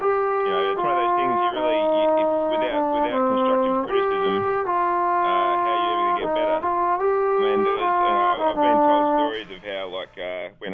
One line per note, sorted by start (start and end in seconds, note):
0.00 0.76 G4
0.76 1.54 F4
1.54 2.71 D#4
2.71 3.10 D4
3.10 3.87 C4
3.89 4.65 G4
4.65 6.21 F4
6.22 6.61 D#4
6.61 6.99 F4
6.99 7.77 G4
7.78 8.37 F4
8.37 8.54 D#4
8.54 9.32 D4